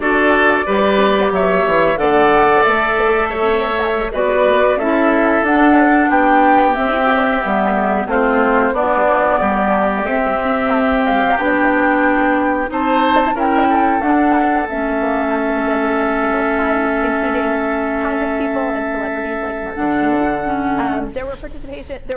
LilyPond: <<
  \new Staff \with { instrumentName = "flute" } { \time 4/4 \tempo 4 = 91 d''2 e''4 fis''4 | e''2~ e''16 d''4 e''8.~ | e''16 fis''4 g''4 e''4.~ e''16~ | e''16 c''4 d''2 e''8.~ |
e''8. f''8 g''2 a''8.~ | a''16 g''4 fis''4 e''4.~ e''16~ | e''1~ | e''2 fis''2 | }
  \new Staff \with { instrumentName = "oboe" } { \time 4/4 a'4 b'4 cis''4 d''4~ | d''4 cis''4~ cis''16 b'4 a'8.~ | a'4~ a'16 g'2~ g'8.~ | g'16 f'4 d'4 g'4.~ g'16~ |
g'2.~ g'16 c''8.~ | c''16 ais'8 a'2.~ a'16~ | a'1~ | a'1 | }
  \new Staff \with { instrumentName = "clarinet" } { \time 4/4 fis'4 g'2 a'4~ | a'2~ a'16 fis'4 e'8.~ | e'16 d'2 c'4 b8.~ | b16 c'4 b2 c'8.~ |
c'4~ c'16 d'2 dis'8.~ | dis'16 e'4 d'4 cis'4.~ cis'16~ | cis'1~ | cis'2 d'4 cis'4 | }
  \new Staff \with { instrumentName = "bassoon" } { \time 4/4 d'4 g4 fis8 e8 d4 | a2~ a16 b4 cis'8.~ | cis'16 d'4 b4 c'4 g8.~ | g16 a4 b4 g4 c'8.~ |
c'4~ c'16 b2 c'8.~ | c'16 cis'4 d'4 a4.~ a16~ | a1~ | a2 d2 | }
>>